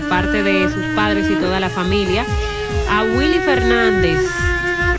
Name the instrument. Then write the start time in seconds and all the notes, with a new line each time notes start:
cello
0.00 D4
0.71 D#4
1.45 G#4
2.86 F#4
4.25 F4